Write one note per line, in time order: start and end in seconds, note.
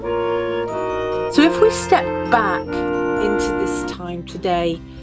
0.00 0.67 A#3
0.00 0.67 F4
0.00 1.98 A#4
0.00 0.66 C#5
0.66 1.33 D#3
0.66 1.30 F#4
0.66 1.32 D#5
1.30 2.64 F3
1.30 1.96 F4
1.30 2.64 C5
2.00 2.64 D#4
2.00 2.65 A4
2.64 3.94 A#2
2.64 3.94 D4
2.64 3.94 F4
2.64 3.94 A#4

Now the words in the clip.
So, if we step back into this time today,